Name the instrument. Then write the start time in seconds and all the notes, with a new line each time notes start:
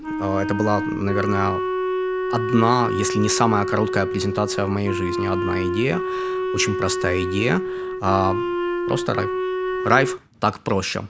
clarinet
0.00 D#4
1.04 F#4
4.84 F4
5.88 F#4
8.03 F4
9.08 F#4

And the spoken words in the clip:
А, это была, наверное, одна, если не самая короткая презентация в моей жизни, одна идея, очень простая идея, а, просто райф. Райф так проще.